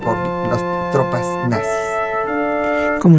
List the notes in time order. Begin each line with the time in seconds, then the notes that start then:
0.00 F3 F4 C5 A5
1.50 C#4 A4 E5
2.26 D4 D5 F5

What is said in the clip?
por las tropas nazis. Cómo